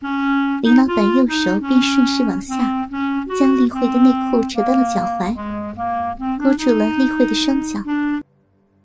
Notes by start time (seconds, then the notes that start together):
0.02 C#4
0.62 D#4
0.85 F4
1.26 D#4
1.60 C#4
2.47 C4
2.89 C#4
3.26 F#4
3.72 C4
4.53 A#3
5.33 G#3
5.75 A#3
6.17 C4
6.38 D4
6.57 D#4
7.84 D4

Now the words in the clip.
林老板右手便顺势往下，将丽慧的内裤扯到了脚踝，勾住了丽慧的双脚。